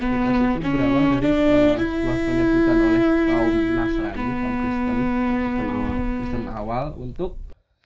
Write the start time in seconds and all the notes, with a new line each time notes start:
0.00 B3
0.63 C#4
1.21 D4
1.77 E4
4.15 B3